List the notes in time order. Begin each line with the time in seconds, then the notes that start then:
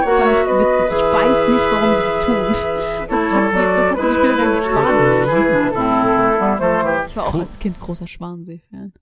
0.00 A#3 F#4 C#5 F#5
0.25 E5
0.45 B3 B4 D#5
0.88 E3 G#4 E5
3.08 A3 E4 A4 C#5
3.30 G3
3.51 F#3 F#4 D5
3.94 G#3 E4 B4
4.39 A3 C#5
4.62 F#4 A4
4.74 G4
4.82 D3 F#4 B4
5.26 E3 E4 G#4
5.50 D4
5.70 A2 C4 E4 A4
6.16 A3
6.36 G3 B3
6.57 F3 A3 A4 C5
6.81 E3 G4